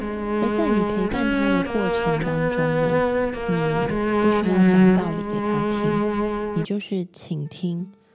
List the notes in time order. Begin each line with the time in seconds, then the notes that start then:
0.00 G#3
1.13 C#4
1.65 A#3
2.22 B3
3.33 A#3
3.89 G#3
4.44 F#3
4.99 G#3